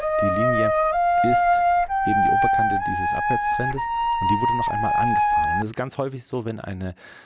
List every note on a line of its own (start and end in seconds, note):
0.00 0.92 D#5
0.92 1.85 F5
1.88 2.79 G5
2.79 3.72 G#5
3.75 4.68 A#5
4.68 5.62 G#5